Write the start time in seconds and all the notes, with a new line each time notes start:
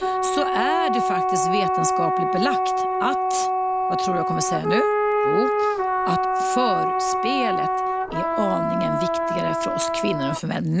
0.00 F#4
4.63 G#4
5.77 F#4
8.10 E4